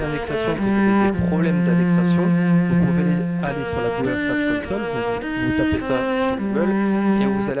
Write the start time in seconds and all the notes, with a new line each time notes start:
0.00 A#3
0.27 A3
0.58 G3
1.13 F3
3.47 A#3
4.04 D4
4.64 A#3
5.21 D#4
5.80 C4
6.37 G3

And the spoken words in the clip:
l'indexation et que vous avez des problèmes d'indexation, vous pouvez aller sur la Google Search Console. Donc vous, tapez ça sur Google et vous allez